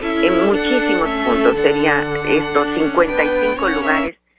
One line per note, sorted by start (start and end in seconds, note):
0.00 0.52 C#4
0.00 0.49 E4
0.00 3.05 A4
0.00 0.53 E5
0.49 1.00 D4
0.49 1.03 D4
0.49 1.04 F#5
1.03 1.52 A3
1.03 1.53 C#4
1.03 1.55 E5
1.52 2.54 D3
1.52 3.57 D4
1.52 3.07 F#5
2.57 2.80 D4
2.80 3.06 C#4
3.06 3.58 B3
3.06 3.55 B4
3.06 3.58 G5
3.55 4.08 A#3
3.55 4.07 C#4
3.55 4.06 C#5
3.62 3.83 F#5
3.83 4.08 E5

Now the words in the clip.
en muchísimos puntos. Sería estos 55 lugares